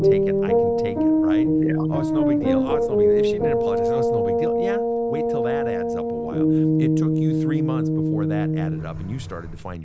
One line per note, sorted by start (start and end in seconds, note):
0.00 0.47 G3
0.47 0.95 A#3
0.95 1.44 D#4
1.44 1.93 D#3
1.93 2.16 D#4
2.16 2.41 D4
2.43 2.67 C4
2.69 2.89 A#3
2.89 3.38 G#3
3.39 6.31 A#3
6.31 8.75 D#3